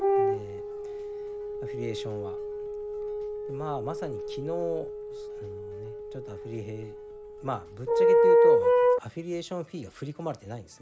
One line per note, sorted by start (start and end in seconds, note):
0.00 0.36 G4
0.36 7.86 G#4
7.87 8.61 A#4
8.61 8.98 B4